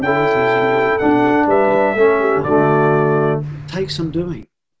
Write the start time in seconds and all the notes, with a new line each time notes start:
0.00 C#4 E4 A4 G5
0.98 D4 F#5
1.46 G3 B4 E5
1.94 A3 C#4 A4
2.19 G4
2.43 D3 A3 F#4 D5